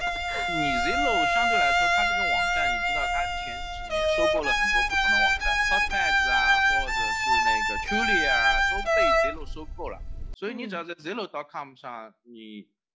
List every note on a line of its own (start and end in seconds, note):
0.00 3.89 F5
3.89 4.39 D#5
4.43 4.89 G#5
4.89 5.38 G5
5.40 5.89 G#5
5.89 6.86 G5
6.86 7.85 A5
7.87 8.85 G5
8.85 9.34 E5